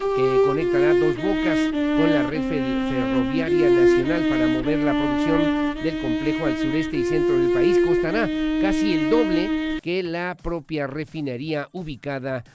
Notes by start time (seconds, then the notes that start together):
0.00 G4
0.58 F4
1.16 D#4
1.73 D4
2.33 C4
3.46 F4
4.03 D#4
4.64 D4
5.75 D#4
6.94 F4
8.07 D#4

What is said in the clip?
que conectará dos bocas con la red ferroviaria nacional para mover la producción del complejo al sureste y centro del país costará casi el doble que la propia refinería ubicada,